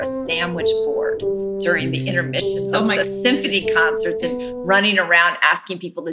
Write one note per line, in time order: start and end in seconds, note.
0.00 0.28 C4
0.28 0.58 B3
0.59 1.19 A3
1.20 1.79 G3
1.79 2.39 C3
2.40 3.60 G3
3.62 4.21 A3
4.21 4.80 B3